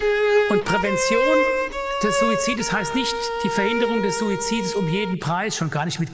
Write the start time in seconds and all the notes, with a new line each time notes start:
0.00 G#4
0.65 A#4
0.84 C5
1.71 C#5
2.58 A#4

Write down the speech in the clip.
und Prävention des Suizides heißt nicht die Verhinderung des Suizides um jeden Preis, schon gar nicht mit